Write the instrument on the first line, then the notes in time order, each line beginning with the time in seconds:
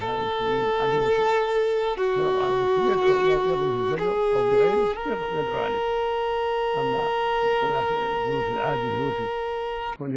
violin
0.00 A4
1.97 F#4
3.98 G#4
4.95 A#4